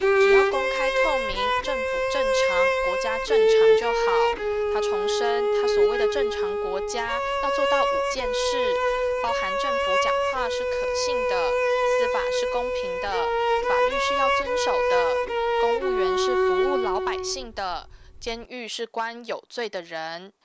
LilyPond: \new Staff \with { instrumentName = "violin" } { \time 4/4 \tempo 4 = 110 g'4 c''4. b'8 c''4~ | c''2 a'4 ais'4 | gis'1~ | gis'4 cis''2 b'4~ |
b'4 cis''2 b'4~ | b'1 | ais'4 b'8 cis''4 b'4. | ais'4 fis'2. | }